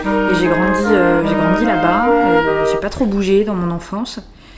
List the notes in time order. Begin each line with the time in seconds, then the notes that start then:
0.00 G3 D#4 A#4
0.42 G#3 G#4 C5
0.82 D4 F4 A#4
1.20 G3 D#4 A#4 D#5
1.61 G#3 C5 F5
2.02 A#3 D4 A#4
2.43 D#3 G4 D#5